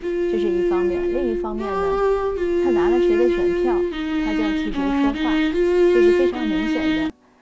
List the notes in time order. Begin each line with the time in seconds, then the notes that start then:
0.02 F4
1.58 G4
2.36 F4
3.91 D#4
4.74 C#4
5.14 D#4
5.53 F4
6.34 D#4